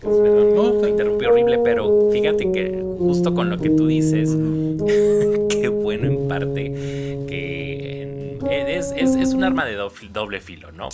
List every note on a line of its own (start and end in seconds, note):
0.04 1.23 G#3
1.23 1.82 A#3
1.82 2.41 G#3
2.41 2.98 F#3
2.98 3.58 F3
3.59 4.78 D#3
4.78 5.98 G#3
6.02 8.41 C#3
8.41 8.99 C#4
8.99 9.59 C4